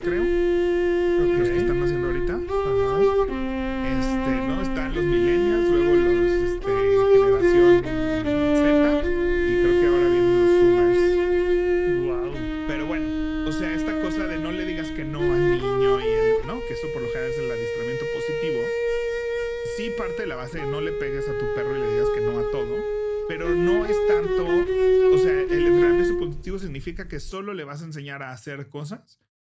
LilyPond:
\new Staff \with { instrumentName = "viola" } { \time 4/4 \tempo 4 = 73 f'2. g'4 | c'2 f'2 | g'4 f'8 dis'8 d'4 f'4~ | f'2. dis'4~ |
dis'2~ dis'8 f'8 g'8 a'8 | ais'1~ | ais'4 gis'2.~ | gis'8 f'8 gis'8 fis'16 f'16 fis'4 f'4 | }